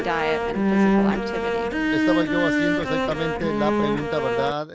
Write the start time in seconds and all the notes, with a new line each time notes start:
0.00 A#3
0.54 G3
1.16 A#3
1.71 D#4
2.26 D4
2.83 C4
3.12 A#3
3.41 G#3
3.98 A#3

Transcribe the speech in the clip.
diet and physical activity. Estaba yo haciendo exactamente la pregunta, ¿verdad?